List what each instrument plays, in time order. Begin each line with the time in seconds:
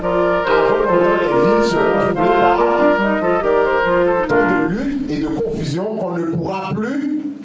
0.00 bassoon F3, clarinet F4, oboe A#4, flute D5
0.44 bassoon D#3, clarinet G4, flute C5
0.87 bassoon F3, clarinet F4, oboe A4
1.25 bassoon A#3, oboe A#4, flute D5
1.70 bassoon A3, clarinet G4, flute D#5
1.91 bassoon G3
2.14 bassoon A3, clarinet F4, oboe C5, flute F5
2.56 bassoon A#3, oboe A#4, flute D5
2.78 bassoon D4
2.97 bassoon G3, clarinet D#4, flute D#5
3.20 bassoon F3, clarinet F4, oboe A4
3.40 bassoon D#3, clarinet G4, oboe A#4, flute D5
3.64 flute C5
3.83 bassoon F3, clarinet F4
4.05 oboe A4
4.18 clarinet D#4
4.26 bassoon A#2, clarinet D4, oboe F4, flute A#4